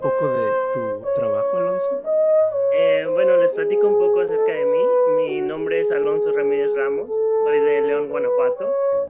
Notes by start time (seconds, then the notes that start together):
0.00 C5
1.02 C#5
2.04 D#5
2.51 C#5
3.04 C5
3.52 G#4
4.28 A4
4.53 B4
5.28 F#4
5.56 G#4
7.06 A4
8.09 B4
8.56 C#5